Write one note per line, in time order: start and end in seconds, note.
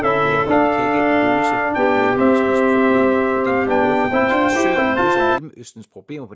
0.00 0.45 C#4
0.00 0.46 E4
0.00 1.71 A4
0.00 0.45 E5
0.46 1.75 D4
0.46 2.16 D4
0.46 1.74 F5
1.74 2.18 B3
1.74 4.10 G4
1.74 2.17 G5
2.16 3.66 C4
2.16 3.68 C4
2.16 3.45 E5
3.45 3.66 F5
3.66 4.11 B3
3.66 4.09 D4
3.66 4.96 G5
4.10 4.31 C4
4.10 4.29 E4
4.10 5.38 C5
4.29 4.52 D4
4.29 4.51 F4
4.54 4.76 E4
4.54 4.76 G4
4.76 4.97 C4
4.76 4.95 E4
4.95 5.17 F4
4.95 5.38 F4
4.95 5.38 A5
5.19 5.38 E4